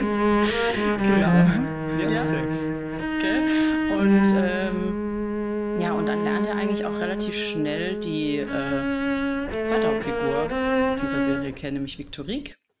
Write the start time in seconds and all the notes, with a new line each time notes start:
0.00 G#3
0.49 A#3
0.75 G#3
0.99 G3
1.24 F3
1.51 D#3
2.99 D#4
3.99 G3
4.47 G#3
8.47 C#4
9.51 A3
10.02 A#3
10.50 C4
10.97 C#4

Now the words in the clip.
genau. Mhm. Ja, ja, same. Okay. Und ähm, ja, und dann lernt er eigentlich auch relativ schnell die äh, zweite Hauptfigur dieser Serie kennen, nämlich Victorique.